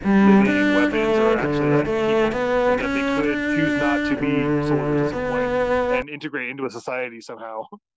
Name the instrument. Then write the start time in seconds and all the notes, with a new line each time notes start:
cello
0.04 G3
0.46 D4
0.91 A3
1.41 D3
1.85 A3
2.32 B3
2.81 C#4
3.24 D4
4.19 D3
5.12 B3